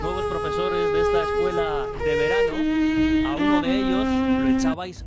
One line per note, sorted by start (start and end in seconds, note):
0.00 1.94 G#4
1.99 2.51 A#4
2.51 3.34 D#4
3.38 3.63 D4
3.63 4.74 C4